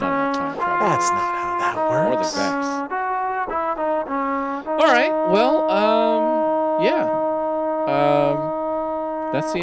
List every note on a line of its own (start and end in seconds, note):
0.00 0.56 C#4
0.60 1.74 F4
1.74 2.32 D#4
2.32 2.89 C#4
2.89 3.48 F#4
3.49 3.76 E4
3.76 4.05 D#4
4.07 4.64 C#4
4.64 9.60 D#4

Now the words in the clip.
not how time travel that's works. not how that works. Or the Vex. All right. Well, um, yeah. Um, that's the